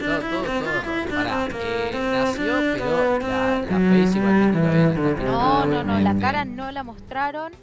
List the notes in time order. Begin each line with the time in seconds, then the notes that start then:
0.00 D4
0.21 E4
0.46 C4
0.64 F4
0.85 E4
1.09 D4
1.29 C4
1.50 A#3
1.92 C4
2.36 D4
2.78 B3
3.21 C4
3.69 F#3
4.12 G3
4.53 E3
4.96 D3
5.18 C3
5.42 D3
5.83 G2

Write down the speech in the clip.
Todo, todo, todo horror. Pará, eh, nació, pero la, la face igualmente todavía no está filtrada. No, no, no, la cara no la mostraron.